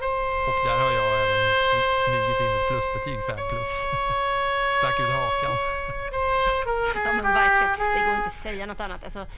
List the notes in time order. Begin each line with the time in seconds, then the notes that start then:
0.00 C5
3.36 C#5
6.11 C5
6.65 A#4
6.94 G#4
7.23 G4
7.77 G#4